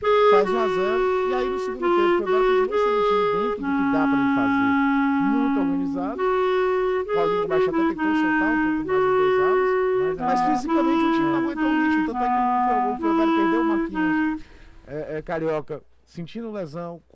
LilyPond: \new Staff \with { instrumentName = "clarinet" } { \time 4/4 \tempo 4 = 134 gis'4 fis'2. | f'4 fis'4 gis'2 | cis'1~ | cis'4.~ cis'16 fis'2 gis'16~ |
gis'8. fis'8 e'8 dis'2 fis'16~ | fis'2~ fis'8. b4 e'16~ | e'4.~ e'16 dis'4~ dis'16 b4~ | b4 e'2 dis'4 | }